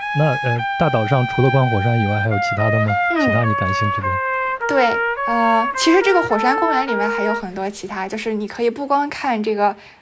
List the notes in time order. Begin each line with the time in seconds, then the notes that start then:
0.00 G#5
0.58 G5
2.30 F5
2.57 D#5
2.87 F5
3.15 D#5
3.43 C#5
4.02 C5
4.60 A#4
5.16 C#5
5.74 C5
6.01 A#4
6.30 A4
6.87 A#4